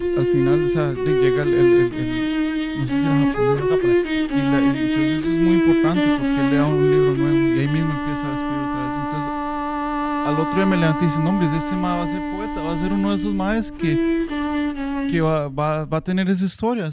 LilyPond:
\new Staff \with { instrumentName = "viola" } { \time 4/4 \tempo 4 = 126 f'2 fis'4 f'4 | dis'2 cis'4 gis'8 fis'8 | f'8 dis'8 cis'4 dis'4 e'4~ | e'8 d'8 cis'4 fis'4 e'4 |
d'1~ | d'1~ | d'1~ | d'4 e'4 d'4 cis'4 | }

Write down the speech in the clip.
al final, o sea, llega el, el- el- el- no sé si era japonés. Era un japonés. Y, la- y entonces eso es muy importante porque él le da un libro nuevo y ahí mismo empieza a escribir otra vez. Entonces al otro día me levanté y dice, no, hombre, este ma va a ser poeta, va a ser uno de esos maes que, que va, va- va a tener esa historia.